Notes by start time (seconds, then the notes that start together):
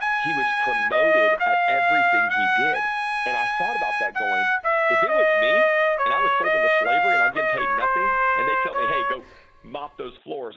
0.00 G#5
0.91 D#5
1.39 F5
2.30 F#5
2.74 G#5
4.14 F#5
4.63 E5
5.08 D#5
5.98 C#5
6.43 D#5
6.85 F5
7.35 D#5
7.57 C#5
7.81 C5
8.72 C#5